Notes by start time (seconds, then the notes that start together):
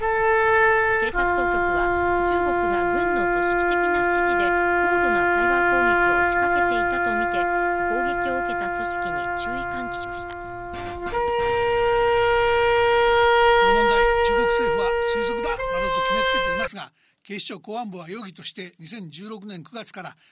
0.00 A4
1.13 F4
11.12 A#4
15.58 C5